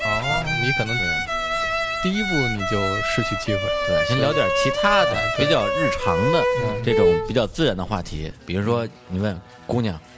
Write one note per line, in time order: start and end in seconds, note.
0.00 0.21 E5
0.22 0.43 F5
0.46 0.86 G5
0.86 1.27 F#5
1.27 2.12 E5
2.14 2.56 F#5
2.59 3.45 E5
3.46 4.31 D5
4.31 4.73 C#5
4.73 5.14 D5
5.14 5.35 E5
5.35 5.57 D5
5.59 5.98 C#5
5.98 6.84 B4
6.88 7.31 A4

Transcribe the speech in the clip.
哦。啊你可能对。第一步你就失去机会。对，先聊点其他的哎比较日常的这种比较自然的话题，比如说你问姑娘，